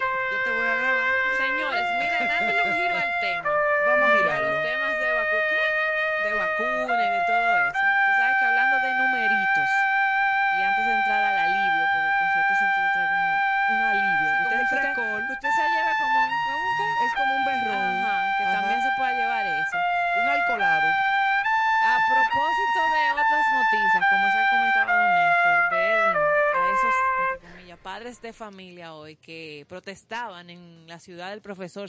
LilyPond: \new Staff \with { instrumentName = "trumpet" } { \time 4/4 \tempo 4 = 70 c''2 f''2 | d''4 dis''2. | f''4 g''2.~ | g''1~ |
g''2 a''4 ais''4 | g''2. f''4 | g''4 a''4 ais''4 a''4 | g''4 f''4 e''8 d''8 c''4 | }